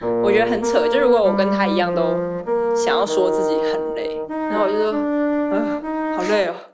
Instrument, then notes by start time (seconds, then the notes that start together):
bassoon
0.01 A#2
0.61 A#3
1.22 G3
1.82 F3
2.45 A#3
3.05 D#3
4.27 D#4
4.90 D4
5.82 D#4